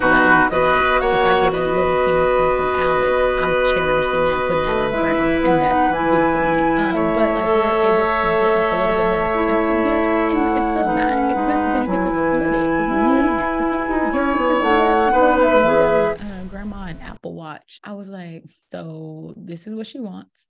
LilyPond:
<<
  \new Staff \with { instrumentName = "flute" } { \time 4/4 \tempo 4 = 119 b'4 dis''4 fis''4 dis''4~ | dis''1~ | dis''4.~ dis''16 e''4 fis''4 gis''16~ | gis''4.~ gis''16 e''2~ e''16~ |
e''1~ | e''8 fis''2. gis''8~ | gis''1~ | gis''4 fis''4. e''4. | }
  \new Staff \with { instrumentName = "oboe" } { \time 4/4 fis'4 b'4 cis''4 b'4~ | b'1~ | b'1~ | b'4.~ b'16 cis''2~ cis''16~ |
cis''1~ | cis''4. b'2~ b'8~ | b'1 | cis''2 b'2 | }
  \new Staff \with { instrumentName = "clarinet" } { \time 4/4 dis'4 fis'2.~ | fis'1~ | fis'4.~ fis'16 e'4. dis'8 e'16~ | e'2~ e'8. a'4~ a'16~ |
a'2~ a'8 e'4.~ | e'4. dis'8 cis'8 dis'4 e'8~ | e'1~ | e'2 dis'4 gis'4 | }
  \new Staff \with { instrumentName = "bassoon" } { \time 4/4 b,4 b4 ais4 b4~ | b1~ | b4~ b16 a8 gis8 e8 b4 e16~ | e4.~ e16 a2~ a16~ |
a1~ | a2~ a8 gis4 fis8 | e4. e'2 dis'8 | cis'8 b8 a4 b4 e4 | }
>>